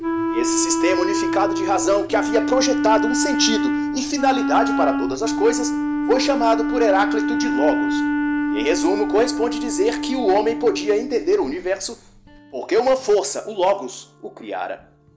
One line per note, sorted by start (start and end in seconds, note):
0.00 2.07 E4
2.08 4.13 D4
4.13 5.16 C#4
5.18 11.38 D4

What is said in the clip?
E esse sistema unificado de razão que havia projetado um sentido e finalidade para todas as coisas foi chamado por Heráclito de Logos. E em resumo, corresponde dizer que o homem podia entender o universo porque uma força, o Logos, o criara.